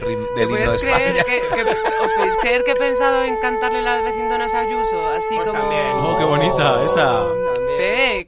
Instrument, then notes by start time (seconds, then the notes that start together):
flute
0.00 B4
1.61 A4
2.45 B4
3.27 A4
6.56 B4